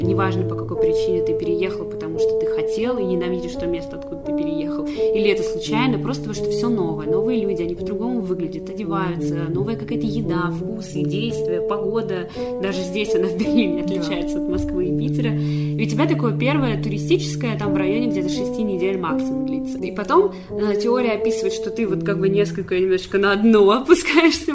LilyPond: \new Staff \with { instrumentName = "tuba" } { \time 4/4 \tempo 4 = 85 a,4 a4 gis4 a4 | b4 cis'4 d'4 a4 | d4 gis4 a4 fis4~ | fis8 e8 d8 cis8 d8 e8 fis8 d8 |
a4. b8 cis'8 a8 d'4~ | d'4 d2.~ | d4 d'4 b4 c'4 | fis4 gis4 a4 e4 | }